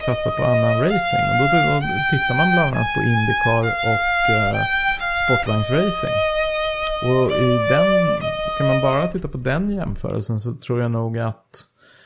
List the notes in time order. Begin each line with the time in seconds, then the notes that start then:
0.00 D#5
0.89 F5
1.81 G5
2.73 G#5
3.62 F5
4.53 G5
4.99 F5
5.45 D#5
7.29 D5
8.21 D#5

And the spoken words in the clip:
satsa på annan racing. Och då, då tittar man bland annat på Indycar och eh, sportvagnsracing. Och i den, ska man bara titta på den jämförelsen så tror jag nog att